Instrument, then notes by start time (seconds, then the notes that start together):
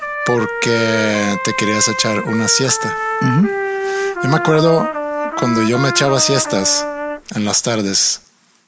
trumpet
0.00 D5
0.37 A#4
1.13 C5
2.26 A#4
2.66 A4
3.42 G4
4.15 F4
4.56 D#4
4.93 D4
5.32 E4
5.72 F4
6.07 D#4
6.45 D4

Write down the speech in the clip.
Porque te querías echar una siesta. Yo me acuerdo cuando yo me echaba siestas en las tardes,